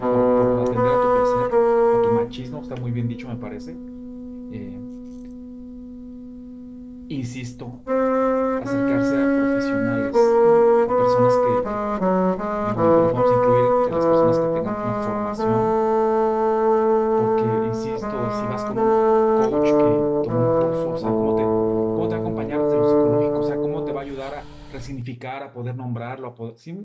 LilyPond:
\new Staff \with { instrumentName = "bassoon" } { \time 4/4 \tempo 4 = 80 b,4 b4 ais4 b4~ | b1~ | b2~ b8 c'4 cis'8~ | cis'4. ais4 b4 gis8 |
fis8 gis8 e8 b4 e4 gis8~ | gis8 a2.~ a8 | gis4 a4 d4 e4 | a,2 d2 | }